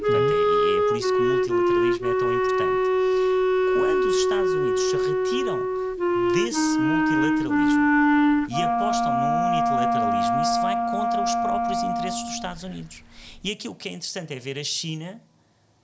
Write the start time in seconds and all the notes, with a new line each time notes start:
0.00 G#4
0.99 F#4
1.46 F4
1.99 F#4
5.97 F4
6.51 D#4
7.46 D4
8.50 A#3